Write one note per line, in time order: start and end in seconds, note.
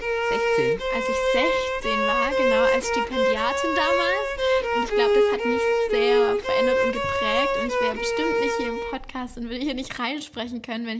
0.00 0.77 A#4
0.79 1.82 C5
1.82 2.30 C#5
2.30 2.81 C5
2.82 3.08 A#4
3.12 3.35 C5
3.35 4.37 C#5
4.37 4.62 C5
4.62 4.87 A#4
4.89 5.38 G#4
5.38 5.89 A#4
5.89 6.40 G#4
6.44 6.93 C5
6.93 7.68 C#5
7.68 7.94 B4
7.95 8.98 A#4